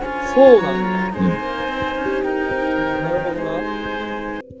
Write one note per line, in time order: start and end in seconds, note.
0.00 0.56 C#4
0.00 0.55 F4
0.00 1.11 C#5
0.00 0.57 G#5
0.55 1.13 F#3
0.55 0.83 F#4
0.55 1.13 A#5
0.83 1.10 F4
1.10 1.40 G#3
1.10 4.41 D#4
1.10 2.24 C5
1.10 2.22 G#5
1.40 1.67 A#3
1.67 1.95 C4
1.95 2.23 C#4
2.22 2.78 D#4
2.22 3.35 A#4
2.22 3.34 G5
2.78 3.34 D#3
3.34 4.41 G#3
3.34 4.41 C5
3.34 4.41 G#5